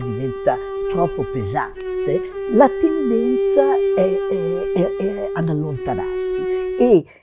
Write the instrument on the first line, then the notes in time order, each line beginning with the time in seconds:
viola
0.00 G4
1.75 F#4
2.31 G4
5.75 F#4